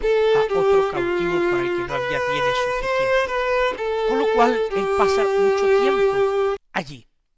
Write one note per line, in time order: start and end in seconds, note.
0.02 0.49 A4
0.49 0.94 G4
0.94 1.88 F4
1.88 2.81 B4
2.81 3.26 C5
3.26 3.73 B4
3.77 4.70 A4
4.70 6.57 G4